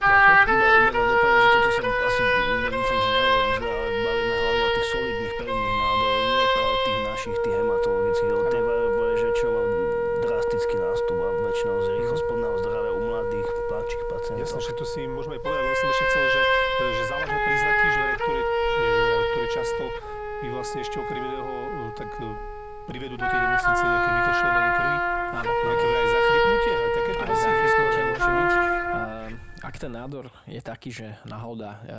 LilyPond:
\new Staff \with { instrumentName = "oboe" } { \time 4/4 \tempo 4 = 66 g'8 a'8 ais'4 b'4 c''4 | ais'2 c''2 | ais'1~ | ais'1~ |
ais'4 c''2 gis'4 | ais'2 gis'2~ | gis'4. fis'8 f'2 | ais'2 a'4 f'4 | }